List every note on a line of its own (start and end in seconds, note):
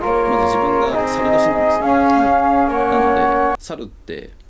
0.00 0.93 A#3
0.00 0.88 F4
0.00 0.90 A#4
0.00 0.93 C#5
0.92 1.80 C4
0.92 1.80 D#4
0.92 2.70 G#4
0.92 1.81 D#5
1.80 3.55 C#4
1.80 2.67 C#4
1.80 2.69 F5
2.67 3.55 A#3
2.67 3.55 C#5
2.67 3.55 F#5